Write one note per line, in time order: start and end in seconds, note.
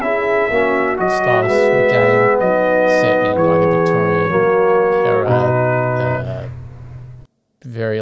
0.00 0.48 C#4
0.00 0.51 E4
0.00 0.51 G#4
0.00 0.96 E5
0.50 0.97 A#3
0.50 0.96 C#4
0.50 1.94 F#4
0.96 1.46 F#3
0.96 1.44 F#4
0.96 1.41 D#5
1.41 2.40 G#3
1.41 4.29 B3
1.41 2.37 E5
1.94 2.42 G#4
2.39 3.35 F#3
2.39 3.37 D#4
2.39 3.35 D#5
3.35 4.29 E3
3.35 4.30 G#4
3.35 5.27 C#5
4.29 5.25 F#3
4.29 5.24 A#3
4.29 6.21 F#4
5.27 6.22 B2
5.27 6.23 D#4
5.27 6.26 B4